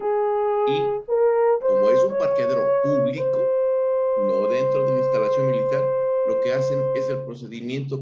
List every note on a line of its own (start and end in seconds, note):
0.00 1.03 G#4
1.08 1.60 A#4
1.61 2.09 C5
2.09 3.14 C#5
3.16 7.35 C5